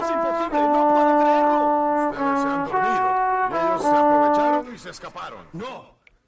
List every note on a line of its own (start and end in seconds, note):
0.00 0.51 E4
0.51 2.14 D4
2.15 2.70 C#4
2.71 3.51 F#4
3.51 3.78 E4
3.82 4.63 D4